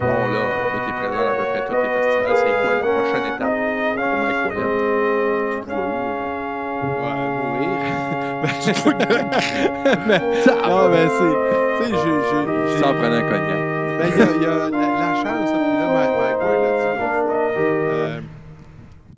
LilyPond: <<
  \new Staff \with { instrumentName = "trumpet" } { \time 4/4 \tempo 4 = 106 dis''2 cis''4 dis''4 | f''4 fis''4 dis''4 f''4 | dis''2 f''2~ | f''1~ |
f''2 g''4 f''4 | dis''4 d''4 dis''2~ | dis''2 f''4 g''4~ | g''4 f''4. dis''4. | }
  \new Staff \with { instrumentName = "horn" } { \time 4/4 b'2 cis''4 b'4~ | b'4 ais'4 gis'2~ | gis'1~ | gis'1~ |
gis'2 ais'4 c''4~ | c''4 ais'2.~ | ais'1 | c''2 ais'2 | }
  \new Staff \with { instrumentName = "trombone" } { \time 4/4 fis'1 | gis'4 cis'4 dis'4 cis'4 | c'2 cis'2~ | cis'1~ |
cis'2. c'4~ | c'4 f'4 g'2~ | g'2 f'4 dis'4~ | dis'2 d'4 g'4 | }
  \new Staff \with { instrumentName = "tuba" } { \time 4/4 b,4 b4 ais4 b4 | ais8 gis8 ais4 c'4 cis'4 | gis2 cis'2 | cis1~ |
cis8. cis'4~ cis'16 ais4 a4~ | a4 ais4 dis2~ | dis4 dis'4 d'4 dis'8 d'8 | c'8 ais8 gis4 ais4 dis4 | }
>>